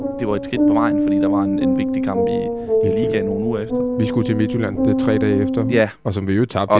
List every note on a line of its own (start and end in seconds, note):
0.00 0.53 C#4
0.56 1.60 D4
1.60 2.12 C4
2.14 2.66 A#3
2.66 3.69 A3
3.69 4.75 B3
4.77 5.80 C4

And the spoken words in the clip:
det var et skridt på vejen, fordi der var en, en vigtig kamp i, i ligaen nogle uger efter. Vi skulle til Midtjylland øh, tre dage efter, Ja, og som vi jo tabte og